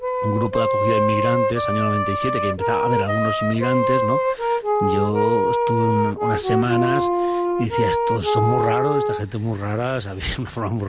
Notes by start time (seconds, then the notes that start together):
0.00 B4
0.51 C5
1.53 D5
2.57 A#4
3.05 D#5
3.59 C5
4.38 A#4
4.60 G#4
5.11 A#4
6.15 G#4
6.40 F#4
6.64 F4
7.69 A#4
8.21 G#4